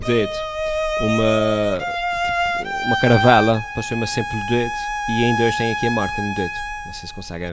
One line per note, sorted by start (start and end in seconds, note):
0.02 1.78 D#5
1.79 2.64 F5
2.64 3.53 G5
3.53 7.50 G#5